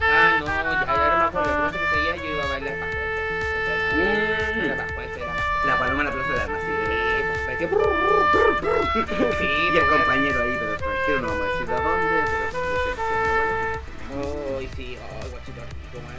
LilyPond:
\new Staff \with { instrumentName = "oboe" } { \time 4/4 \tempo 4 = 139 a'4 g'8 fis'8 e'4 d'4 | d''4 cis''4 a'2~ | a'1 | d''2 cis''4 a'4~ |
a'2 d''2 | e''4 d''2.~ | d''4 c''4 b'4 a'4~ | a'4 b'4 a'2 | }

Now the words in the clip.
Ah, no, ya, ya no me acuerdo. Lo que pasa es que ese día yo iba a bailar pascuense. Eso era. Mm. Era pascuense, era pascuense. La paloma en la plaza de armas, sí, de Sí, verdad. pues metió. Sí, Y el pues, compañero ahí, pero extranjero, no vamos a decir de dónde, pero le se decía. Ay, sí, ay, guachito rico, man.